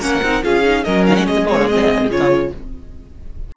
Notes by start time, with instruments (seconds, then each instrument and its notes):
0.00 cello A#3, viola C#4, violin A#4 F#5
0.22 cello C4, viola D#4
0.43 cello C#4, viola F4, violin G#4 F5
0.62 viola D#4
0.83 cello F#3, viola C#4, violin A#4 D#5
1.06 violin F5
1.15 violin F#5
1.25 cello G#3, violin G#4 D#5
1.48 viola C4, violin C#5
1.61 viola A#3
1.67 viola C4, violin D#5
2.09 cello C#3, viola F4, violin C#5